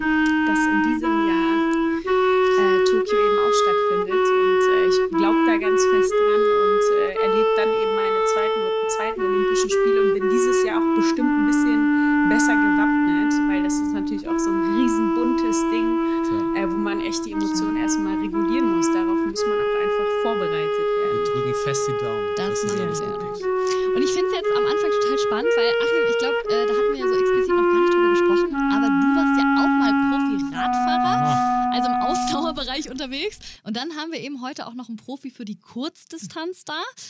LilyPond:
\new Staff \with { instrumentName = "clarinet" } { \time 4/4 \tempo 4 = 59 dis'4 e'4 fis'4 gis'4 | fis'4 e'8 fis'8 gis'4 a'4~ | a'4 fis'8 g'8 fis'8 e'8 d'4~ | d'2 e'2~ |
e'4 dis'4 e'4 gis'4~ | gis'2. fis'4 | gis'4 ais'4 gis'8 fis'8 f'4 | cis'2 b2 | }